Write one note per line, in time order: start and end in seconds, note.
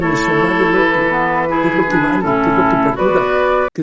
0.00 0.73 A3
0.00 1.10 E4
0.00 1.48 A4
0.00 0.72 C#5
0.72 2.21 E3
0.72 2.20 B4
1.10 1.47 B3
1.48 1.85 E4
1.48 2.23 G#4
1.87 2.21 D4
2.21 2.95 A2
2.21 2.93 C#4
2.21 2.97 E4
2.21 2.95 A4
2.93 3.68 B3
2.93 3.67 F#4
2.93 3.68 B4
2.93 3.68 D5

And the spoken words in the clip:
Neshama del otro. ¿Qué es lo que vale? ¿Qué es lo que perdura? ¿Qué